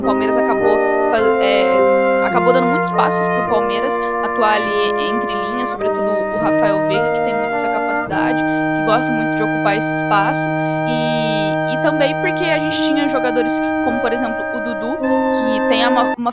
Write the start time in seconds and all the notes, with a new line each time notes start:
0.00 C4 D#4 G4 D#5
0.59 A#3 D4
1.15 A3 C4 C5 F5
1.73 G3
2.29 F3 F4 A#4
2.91 A4 D#5
3.46 A#3 A#4 D5
4.64 G#3
5.78 G3 D#4 D#5
6.38 D#3
6.91 A#3 F5
7.51 D4
8.07 D#3 D#4 G5
12.69 D#4
13.87 C#4
14.99 C4 C5 A5